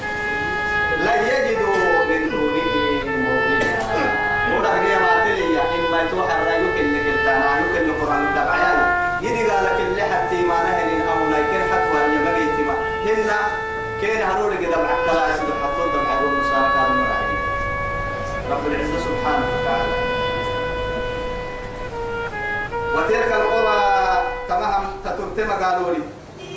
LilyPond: \new Staff \with { instrumentName = "oboe" } { \time 4/4 \tempo 4 = 78 gis'2 a'4 b'4 | a'4 gis'4 a'4 b'4 | a'2~ a'8 g'8 f'4 | ais'4 a'2.~ |
a'2. b'4 | cis''1 | b'1~ | b'8 ais'8 gis'8 ais'8 b'2 | }